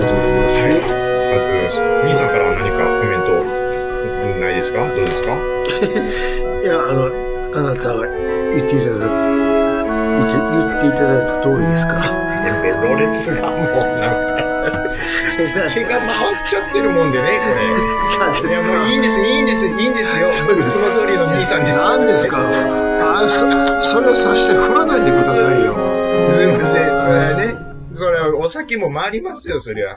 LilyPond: <<
  \new Staff \with { instrumentName = "clarinet" } { \time 4/4 \tempo 4 = 70 b'4 dis''4 f''4 fis''4 | dis''1~ | dis''2~ dis''8 e''4 fis''8~ | fis''4. gis''2 fis''8~ |
fis''4. gis''2~ gis''8 | a''8 b''4 a''4. gis''4 | fis''2 gis''8 fis''8 f''4 | fis''4 f''4 dis''4 f''4 | }
  \new Staff \with { instrumentName = "viola" } { \time 4/4 fis'4 b'2 cis''4 | b'1~ | b'4. a'4 gis'4 cis''8~ | cis''8 b'2.~ b'8~ |
b'2.~ b'8 cis''8~ | cis''8 d''4 c''4. cis''4~ | cis''4 b'8 a'8 gis'2 | fis'4 f'8 fis'8 gis'2 | }
  \new Staff \with { instrumentName = "horn" } { \time 4/4 dis'4 fis'4 gis'4 fis'4~ | fis'1~ | fis'2~ fis'8 e'4.~ | e'8 dis'4 e'2 dis'8~ |
dis'4. e'2~ e'8~ | e'1~ | e'8 cis'8 d'4 dis'4 cis'4~ | cis'2 c'4 cis'4 | }
  \new Staff \with { instrumentName = "double bass" } { \time 4/4 b,4 b4 ais8 gis8 ais4 | b1~ | b4. c'4 cis'4 a8~ | a8 b4 e8 fis8 gis8 a8 b8~ |
b4. e'4 dis'4 cis'8 | b8 a8 gis8 a2~ a8 | ais4 b4 c'4 cis'4 | ais4 gis4 fis8 f8 dis8 cis8 | }
>>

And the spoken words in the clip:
ありがとうございます。はいありがとうございます。兄さんからは何かコメントないですか？どうですか？いや、あの、あなたが言っていただ言って言っていただいた通りですから。ろろれつがもうなんか、え手が回っちゃってるもんでね、これ。何ですいや、もういいんです、いいんです、いいんですよ。そうですいつも通りの兄さんです。何ですか？それはあそ、それをさして振らないでくださいよ。すいません、それはね。それはお酒も回りますよ、それは。